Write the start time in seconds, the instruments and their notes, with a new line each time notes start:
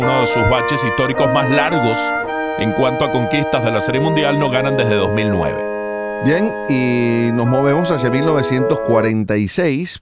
0.00 tuba A#3, trombone D4, horn A#4, trumpet F5
0.29 trombone D#4
0.54 trombone F4, trumpet D5
1.12 tuba C4, trombone D#4, trumpet D#5
1.40 horn A4
1.67 tuba A#3, trombone D4, horn A#4, trumpet F5
2.23 tuba D#4, trombone D#4, trumpet G5
3.93 tuba G3, trumpet A#5
4.48 tuba G#3, horn C5, trumpet G#5
7.41 tuba C#4, trombone E4, horn C#5
7.97 tuba B3, horn G#4
8.55 tuba A3, horn C#5
8.83 tuba G#3